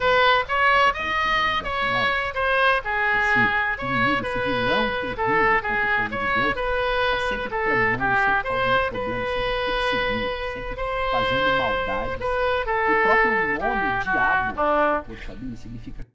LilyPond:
\new Staff \with { instrumentName = "oboe" } { \time 4/4 \tempo 4 = 128 b'4 cis''4 dis''4. cis''8~ | cis''4 c''4 gis'2 | cis''4 b'2 a'4 | gis'4 cis''4 b'2 |
a'4 g'4 c''4 b'4~ | b'2. c''4~ | c''2 b'4 a'4~ | a'4 g'4 fis'4 d'4 | }